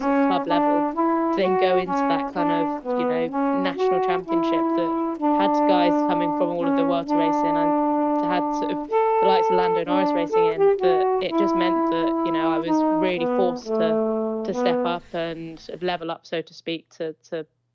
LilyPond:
\new Staff \with { instrumentName = "saxophone" } { \time 4/4 \tempo 4 = 128 cis'4 d'4 e'4 fis'4 | cis'4 d'4 b4 cis'4 | fis'4 e'2 d'4~ | d'2 cis'4 d'4~ |
d'2. a'4~ | a'4 d'4 a'8 g'8 fis'4 | e'2. dis'4 | b4 a2 b4 | }